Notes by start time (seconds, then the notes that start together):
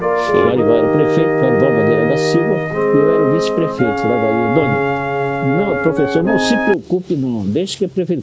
0.00 A#3 F4 A#4 D5
0.26 G#3 G#4
0.52 D#3 A#3 G4 D#5
2.71 G#3 C4 G#4
3.77 C#4 F5
4.62 C#3
5.68 C#4
5.95 F#5
6.23 C4 D#4 G#5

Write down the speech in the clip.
Foi. Florival era prefeito, Florival Nogueira da Silva, e eu era o vice-prefeito. Florival, Doni, não, professor, não se preocupe não, deixe que eu prefiro.